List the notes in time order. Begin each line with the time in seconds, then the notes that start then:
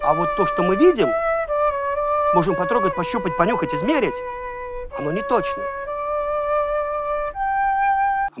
0.00 D5
0.98 E5
1.47 D5
1.71 C#5
1.95 D5
2.48 C#5
2.92 B4
4.91 C#5
5.85 D5
7.33 G5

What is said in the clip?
А вот то, что мы видим– можем потрогать, пощупать, понюхать, измерить, оно не точное. А